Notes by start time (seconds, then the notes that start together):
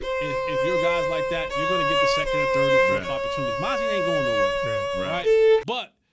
0.02 C5
1.50 C#5
2.25 C5
3.03 C#5
5.23 A4